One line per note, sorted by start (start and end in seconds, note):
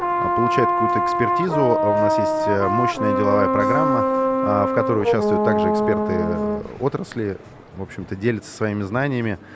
0.00 1.48 F4
1.50 2.59 D#4
2.59 2.95 F4
2.95 4.99 C4
5.03 5.15 A#3
5.15 6.64 G#3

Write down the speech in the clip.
а, получают какую-то экспертизу. А У нас есть э, мощная деловая программа, а, в которой участвуют также эксперты э, отрасли, в общем-то, делится своими знаниями,